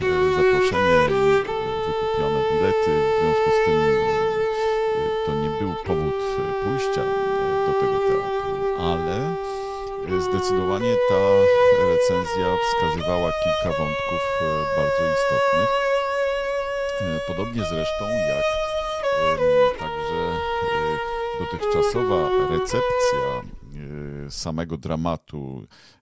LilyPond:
\new Staff \with { instrumentName = "violin" } { \time 4/4 \tempo 4 = 82 fis'4 b'8 g'8 a'2~ | a'1 | g'1~ | g'4.~ g'16 fis'4 b'4~ b'16~ |
b'8. ais'4 dis''4 cis''4~ cis''16~ | cis''1 | dis''2 cis''8 b'8 ais'4~ | ais'4. gis'8 fis'4 b'4 | }